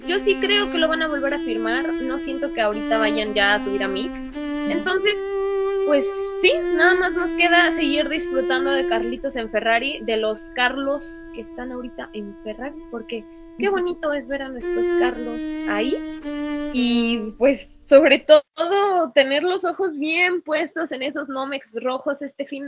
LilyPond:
\new Staff \with { instrumentName = "viola" } { \time 4/4 \tempo 4 = 111 c'2 e'2~ | e'4 d'4 c'2 | d'4 g'2. | f'4 e'2 f'4~ |
f'4 e'2.~ | e'1~ | e'2. f'4 | dis'2 d'4 ais4 | }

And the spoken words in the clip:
Yo sí creo que lo van a volver a firmar. No siento que ahorita vayan ya a subir a Mick. Entonces, pues sí, nada más nos queda seguir disfrutando de Carlitos en Ferrari, de los Carlos que están ahorita en Ferrari, porque qué bonito es ver a nuestros Carlos ahí y pues sobre todo tener los ojos bien puestos en esos Nomex rojos este fin